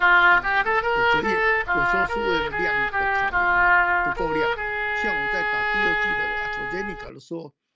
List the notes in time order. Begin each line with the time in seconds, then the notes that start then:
0.00 F4
0.43 G4
0.64 A4
0.82 A#4
1.23 A4
1.67 F4
2.08 A#4
2.51 G#4
2.92 G4
3.31 F4
4.16 A#4
4.56 G#4